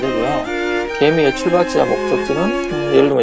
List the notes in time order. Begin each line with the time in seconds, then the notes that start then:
0.00 C4 D#4 C5 D#5
0.44 D4 F4 A#4 F5
0.87 D#4 G5
1.30 C4 C5
1.40 G#5
1.85 G#3 F#4
2.26 C#4 F4 C#5
2.68 A#3 D5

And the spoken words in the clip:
되고요. 개미의 출발지와 목적지는 음, 예를 들면